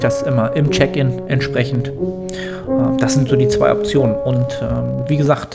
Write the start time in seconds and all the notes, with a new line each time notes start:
0.00 C#4
0.67 F#3
1.29 C#3
1.99 F#3
2.67 C4
3.27 G#3
3.96 C#4